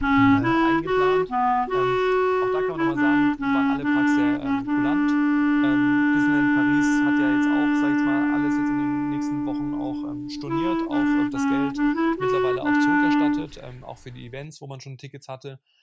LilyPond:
\new Staff \with { instrumentName = "clarinet" } { \time 4/4 \tempo 4 = 143 cis'4 e'4 fis'4 b4 | fis'2~ fis'8 e'8 d'4 | cis'4 d'4. cis'8 d'4~ | d'1~ |
d'1~ | d'1~ | d'4 e'4 d'4 cis'4 | d'8 e'8 fis'4 d'2 | }